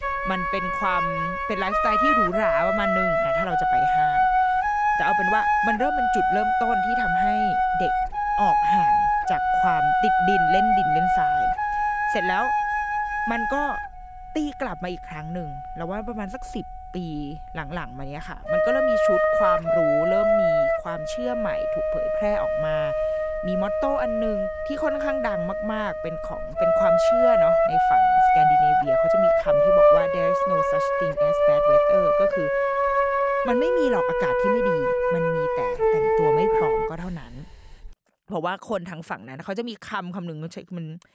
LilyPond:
\new Staff \with { instrumentName = "flute" } { \time 4/4 \tempo 4 = 52 cis''4. dis''8 e''4 fis''4 | gis''4 fis''2 gis''4 | fis''2 gis''2 | fis''1 |
dis''4 e''4 dis''2~ | dis''2. e''4 | fis''4 e''8 d''8 cis''4 d''4 | cis''4 b'2 a'4 | }